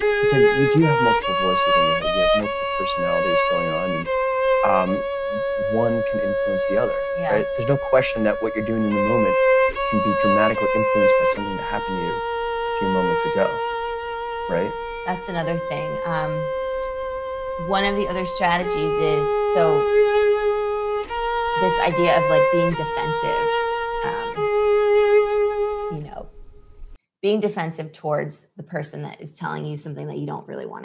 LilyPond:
\new Staff \with { instrumentName = "violin" } { \time 4/4 \tempo 4 = 74 gis'4 ais'8 cis''4 dis''8 cis''4~ | cis''4 c''4 cis''2~ | cis''2. c''4 | cis''4 c''4 ais'2~ |
ais'2. c''4~ | c''2. gis'4~ | gis'2 ais'4 c''4 | ais'2 gis'2 | }